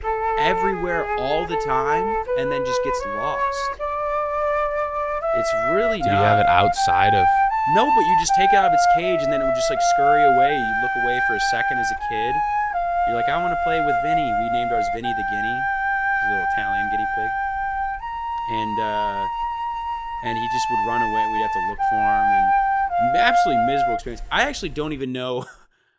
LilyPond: \new Staff \with { instrumentName = "flute" } { \time 4/4 \tempo 4 = 80 a'4 gis'4 a'4 b'4 | cis''4 d''2 e''4 | f''4 g''4 a''4 g''8 f''8 | e''4 f''4 g''2 |
gis''4 f''2. | g''1 | ais''2. a''4~ | a''4 g''4. f''4. | }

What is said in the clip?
everywhere all the time, and then just gets lost. It's really Did not. you have it outside of No, but you just take it out of its cage, and then it would just like scurry away. You look away for a second as a kid. You're like, I want to play with Vinny. We named ours Vinny the Guinea. He's a little Italian guinea pig, and uh, and he just would run away. We'd have to look for him, and absolutely miserable experience. I actually don't even know